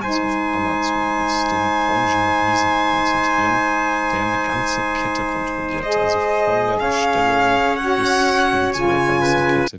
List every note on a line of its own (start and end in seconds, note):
0.00 6.77 G#3
0.00 5.83 D#4
0.00 6.80 C5
0.00 5.81 G#5
5.82 7.78 G#4
5.82 6.79 D#5
6.79 8.74 C#4
6.79 9.20 C#5
6.79 7.75 F5
7.75 8.74 F#4
7.75 8.72 F#5
8.73 9.68 C#3
8.73 9.68 F4
8.73 9.68 G#5
9.20 9.68 B4